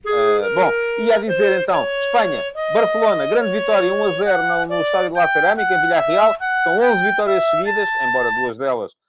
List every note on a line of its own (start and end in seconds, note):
0.04 0.41 G#4
0.41 1.26 A#4
1.27 1.69 C5
1.70 2.54 C#5
2.54 3.39 D#5
3.39 4.24 C#5
4.24 4.67 F#5
4.68 5.11 D5
5.14 5.56 G5
5.56 5.96 F#5
5.96 6.38 E5
6.39 6.80 F#5
6.80 7.23 G5
7.25 7.65 E5
7.65 8.50 A5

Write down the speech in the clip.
Uh, bom, e a dizer então, Espanha, Barcelona, grande vitória, 1 a 0 no, no estádio de La Cerâmica, em Villarreal. São 11 vitórias seguidas, embora duas delas,